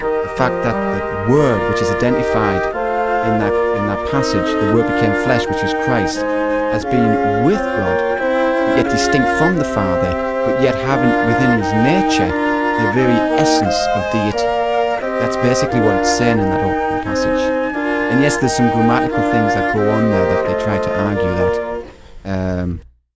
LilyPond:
<<
  \new Staff \with { instrumentName = "flute" } { \time 4/4 \tempo 4 = 88 dis''2 d''4 dis''4 | f''4 d''4 dis''4 f''4 | g''4 gis''4 f''4 g''4~ | g''4 f''4 e''2 |
f''4 g''4 ais''4 gis''8 g''8 | f''8 gis''8 f''4 dis''4 f''4 | g''4 gis''2 g''4 | f''4 dis''2 d''4 | }
  \new Staff \with { instrumentName = "horn" } { \time 4/4 ais'1 | c''4 ais'4. a'8 ais'4~ | ais'4 c''4 gis'4 cis''4 | c''4 gis'8 ais'8 c''2 |
ais'2. dis''4~ | dis''4 d''4 c''4 ais'4~ | ais'4 c''4 ais'2~ | ais'4 c''2 ais'4 | }
  \new Staff \with { instrumentName = "cello" } { \time 4/4 g'2 f'4 g'4 | f'2 dis'4 f'4 | dis'2 f'2 | e'4 f'4 g'2 |
f'4 dis'4 f'4 dis'4 | c''4 ais'4 g'4 f'4 | dis'2 f'4 dis'4 | f'4 g'4 f'2 | }
  \new Staff \with { instrumentName = "bassoon" } { \time 4/4 dis8 f8 g8 gis8 ais4 dis4 | a4 ais4 c'4 d'4 | dis'4 gis4 cis'4 c'8 ais8 | c'8 cis'4. c'2 |
d'4 dis'4 d'4 c'8 ais8 | gis4 ais4 c'4 d'4 | dis'4 c'4 d'4 dis'4 | d'4 c'8 ais8 a4 ais4 | }
>>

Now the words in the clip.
the fact that the Word, which is identified in that in that passage, the Word became flesh, which is Christ, as being with God, but yet distinct from the Father, but yet having within his nature the very essence of deity. That's basically what it's saying in that opening passage. And yes, there's some grammatical things that go on there that they try to argue that um,